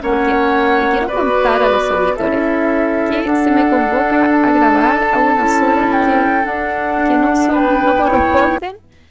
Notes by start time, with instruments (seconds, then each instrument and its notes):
0.00 bassoon A#3, clarinet C#4, oboe C#5, flute F#5
1.07 bassoon B3, clarinet F#4, oboe B4, flute D5
2.15 bassoon C#4, clarinet E4, oboe A4, flute E5
3.23 clarinet D4, bassoon D4, flute F#5
4.32 flute A5
5.37 bassoon C#4, clarinet E4
5.92 flute G5
6.42 clarinet D4, bassoon D4, flute F#5
7.51 bassoon B3, oboe B4, flute G5
8.05 clarinet E4, oboe C#5